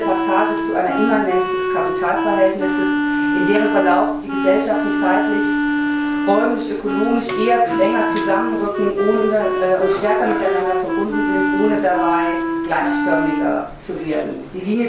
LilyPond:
\new Staff \with { instrumentName = "clarinet" } { \time 4/4 \tempo 4 = 141 e'2 cis'4 fis'4~ | fis'4 e'4 d'2~ | d'2 cis'4 d'4~ | d'1 |
cis'4 fis'4 e'2~ | e'8 fis'8 g'4 fis'4 g'8 fis'8 | e'8 g'8 fis'8 e'8 d'2 | e'2 d'2 | }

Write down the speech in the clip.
Passage zu einer Immanenz des Kapitalverhältnisses, in deren Verlauf die Gesellschaften zeitlich, räumlich, ökonomisch eher enger zusammenrücken ohne, äh, und stärker miteinander verbunden sind, ohne dabei gleichförmiger zu werden. Die Linie